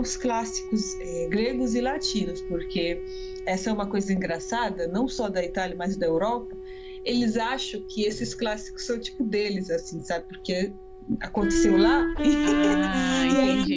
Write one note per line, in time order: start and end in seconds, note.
0.00 11.39 F#4
11.40 12.16 E4
12.18 12.91 D4
12.91 13.67 C4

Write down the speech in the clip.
os clássicos é, gregos e latinos, porque essa é uma coisa engraçada, não só da Itália, mas da Europa. Eles acham que esses clássicos são tipo deles, assim, sabe? Porque aconteceu lá. Ah, e aí